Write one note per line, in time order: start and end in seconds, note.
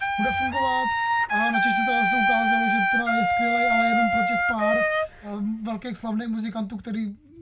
0.00 0.51 G5
0.51 1.28 A#5
1.29 1.53 G#5
1.53 3.05 G5
3.05 4.58 F5
4.58 5.09 D#5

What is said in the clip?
bude fungovat. A na se teda se ukázalo, že teda je skvělý, ale jenom pro těch pár velkých slavných muzikantů, který